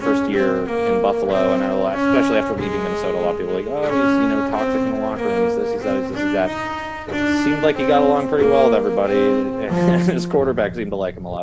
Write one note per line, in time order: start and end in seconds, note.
0.00 0.32 C#4
0.34 0.66 C4
0.66 1.30 A#3
1.31 1.93 C4
1.93 2.57 C#4
2.58 3.87 G#3
3.89 4.53 C#4
4.54 5.16 C4
5.16 5.81 A#3
5.81 6.13 C4
6.15 6.44 D4
6.44 7.09 D#4
7.12 7.74 D4
7.74 8.39 C4
8.41 9.06 A#3
9.06 9.69 C4
9.69 10.34 F3